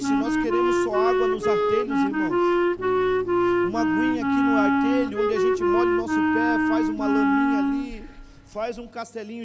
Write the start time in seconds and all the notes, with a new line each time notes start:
0.00 C#4
0.22 D#4
0.47 F4
0.89 F#4
1.40 G#4
1.86 C#4
2.09 D#4
2.29 F4
2.78 F#4
3.24 F4
3.71 D#4
4.17 C#4
5.12 G#4
5.33 F#4
5.58 F4
6.04 D#4
6.95 C#4